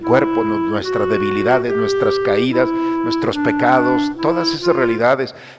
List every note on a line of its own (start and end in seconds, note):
0.00 0.81 E4
0.81 1.64 F#4
1.65 2.48 G4
2.48 3.31 E4
3.31 4.14 D4
4.14 4.56 E4
4.59 5.01 F4